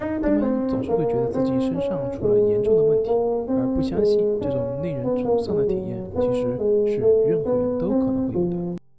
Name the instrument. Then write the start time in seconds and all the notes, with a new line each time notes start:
tuba
0.00 D#4
0.22 D4
0.40 C4
0.88 A#3
1.33 C4
1.74 C#4
2.21 G#3
2.64 A3
3.05 A#3
3.47 C4
3.95 G#3
4.40 C#4
5.04 B3
5.24 A#3
5.47 G#3
5.66 F#3
6.15 B3
6.58 G#3
7.01 A3
7.45 B3
7.89 C4
8.34 F3